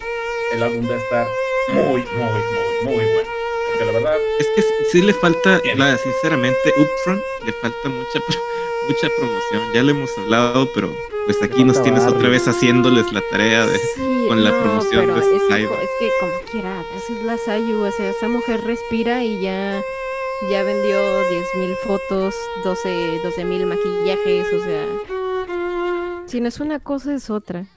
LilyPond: \new Staff \with { instrumentName = "violin" } { \time 4/4 \tempo 4 = 73 ais'4 c''4. ais'4 a'8 | ais'4 a'4 b'4 c''4~ | c''4 ais'2.~ | ais'4. gis'8 g'4 f'4 |
ais'4 c''4 g'4 c''4 | ais'1 | c''2. ais'4~ | ais'8 gis'2 fis'8 f'4 | }